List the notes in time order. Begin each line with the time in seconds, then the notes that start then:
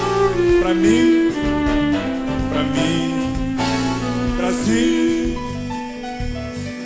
0.00 G4
0.34 F4
0.66 E4
1.34 D4
2.01 C4
4.00 B3
4.67 E4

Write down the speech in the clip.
pra mim, pra mim, Brasil.